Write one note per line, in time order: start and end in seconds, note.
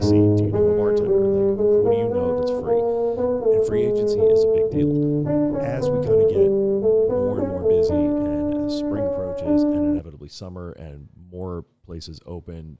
0.00 0.49 G#2
0.52 1.05 G#3
1.06 1.57 G3
1.57 1.83 G#3
1.84 2.10 A#3
2.10 2.62 B3
2.66 3.17 A#3
3.17 3.41 B3
3.41 3.67 A3
3.69 4.17 G#3
4.17 4.70 A3
4.72 5.25 D3
5.25 5.52 D4
5.53 5.79 C#4
5.79 6.05 B3
6.06 6.32 A3
6.33 6.82 G3
6.82 7.08 A3
7.08 7.35 B3
7.38 7.62 C#4
7.62 7.88 A3
7.88 8.94 D4
8.94 9.45 C#4
9.45 9.98 D4